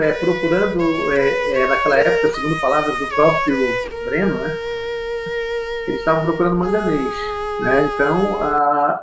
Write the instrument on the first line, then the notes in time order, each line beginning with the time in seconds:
viola
0.02 B4
0.79 C#5
1.16 B4
1.55 C#5
1.95 A#4
2.33 D#5
3.10 C#5
3.48 B4
3.91 A#4
6.63 G#4